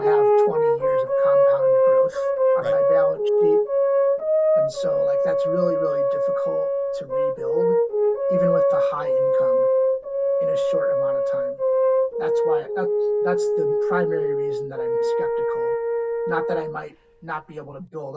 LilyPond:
\new Staff \with { instrumentName = "horn" } { \time 4/4 \tempo 4 = 114 gis'4 ais'8 c''8 cis''4 c''4 | cis''8 c''8 cis''4 gis'4 cis''4 | dis''4 cis''2.~ | cis''4. c''8 ais'4 gis'8 cis''8~ |
cis''4 c''2 cis''4~ | cis''2 c''4 ais'4 | gis'1 | ais'1 | }